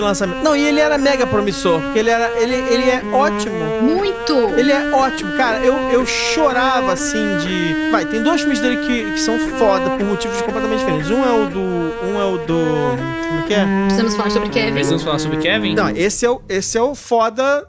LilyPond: \new Staff \with { instrumentName = "cello" } { \time 4/4 \tempo 4 = 120 cis'8 c'8 ais4 c'4 cis'4 | ais4 c'4 gis4 a4 | ais4 d'4 dis'8 d'8 c'4 | ais4 c'4 d'4 dis'4 |
d'2 dis'4 c'4 | ais4 c'4 cis'4 ais4~ | ais4 b4 e'4 g4 | gis4 cis4 dis4 gis,4 | }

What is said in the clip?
lançamento. Não, e ele era mega promissor, porque ele era. Ele, ele é ótimo. Muito! Ele é ótimo. Cara, eu, eu chorava assim de. Vai, tem dois filmes dele que, que são foda por motivos completamente diferentes. Um é o do. Um é o do. Como é que é? Precisamos falar sobre Kevin. Precisamos falar sobre Kevin? Não, esse é o, esse é o foda